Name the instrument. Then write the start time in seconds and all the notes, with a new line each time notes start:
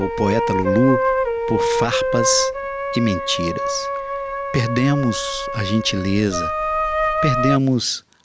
flute
0.00 A#4
0.64 C5
1.24 A#4
1.91 C5
2.53 C#5
6.30 D#5